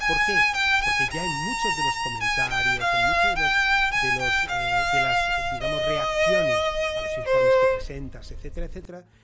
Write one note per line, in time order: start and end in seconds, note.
0.00 0.54 G#5
0.54 0.81 G5
0.81 1.09 G#5
1.11 2.20 A#5
2.20 2.48 G#5
2.50 2.78 G5
2.80 3.35 F5
3.35 3.91 G5
3.91 4.19 G#5
4.19 4.47 G5
4.48 5.60 F5
5.60 7.25 D#5
7.25 7.81 C5